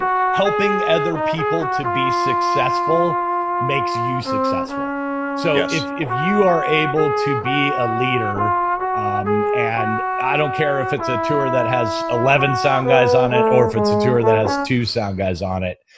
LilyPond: \new Staff \with { instrumentName = "trombone" } { \time 4/4 \tempo 4 = 131 fis'4 gis'4. dis'8 gis'8 fis'8 | f'1~ | f'4~ f'16 c'4 cis'4.~ cis'16~ | cis'4~ cis'16 fis'2 gis'8.~ |
gis'16 fis'2 f'4 fis'8.~ | fis'16 gis'4 fis'2~ fis'8. | e'2. fis'4 | b4 a4 gis4 a8 cis'8 | }